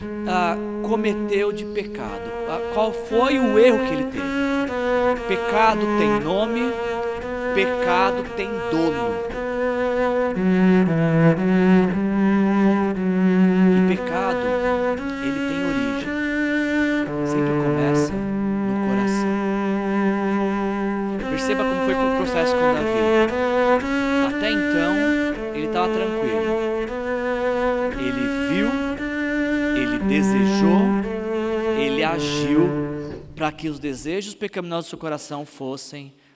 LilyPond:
\new Staff \with { instrumentName = "cello" } { \time 4/4 \tempo 4 = 58 gis2 ais4 c'4 | cis'8 b8 ais8 gis8 ais4 b4 | ais4 b4 fis8 e8 fis8 g8~ | g8 fis4 b4 cis'4 d'8~ |
d'8 d4 g2~ g8~ | g8 c'4 b8 a8 b8 cis'8 d'8~ | d'8 a4. b4 cis'4 | d'4 g4 a4 d4 | }